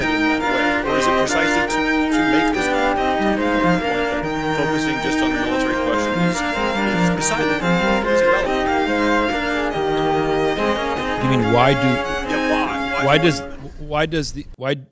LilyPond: <<
  \new Staff \with { instrumentName = "violin" } { \time 4/4 \tempo 4 = 142 g''4 f''4 dis''4 f''4 | g''4 f''4 g''8 f''8 dis''4 | f''2 g''2~ | g''2 f''2~ |
f''4 g''4 f''4 c''4 | dis''8 f''2~ f''8 dis''4~ | dis''2. f''4~ | f''8 fis''8 gis''4 f''2 | }
  \new Staff \with { instrumentName = "flute" } { \time 4/4 ais'2 c''4 ais'4~ | ais'4 gis'4 g'2 | c''4 ais'2.~ | ais'4 c''2 ais'4~ |
ais'2 gis'8 ais'8 c''4 | g'4 c''4 ais'8 gis'8 g'4~ | g'4 gis'2.~ | gis'1 | }
  \new Staff \with { instrumentName = "cello" } { \time 4/4 dis'4 f'4 g'4 f'4 | dis'2 d'4 dis'4~ | dis'4 d'4 dis'2~ | dis'2. d'8 c'8 |
d'4 dis'8 d'8 c'4 f'4 | dis'2 d'4 ais4~ | ais4 c'8 cis'8 dis'8 c'8 cis'4~ | cis'4 dis'4 cis'2 | }
  \new Staff \with { instrumentName = "cello" } { \time 4/4 dis'4 d'4 c'4 d'4 | dis'2 b4 c'8 g8 | gis8 f8 ais4 dis2 | dis'8 d'8 c'8 ais8 gis8 f8 ais8 gis8 |
g8 f8 dis4 f8 g8 gis8 ais8 | c'8 ais8 gis4 ais4 dis4~ | dis4 gis8 ais8 c'8 gis8 cis'4~ | cis'4 c'4 cis'2 | }
>>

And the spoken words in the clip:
it in that way? Or is it precisely to, to make this point, to, to make the point that focusing just on the military question is, is beside the point, is irrelevant? Do you mean why do Yeah, why? why does why does the why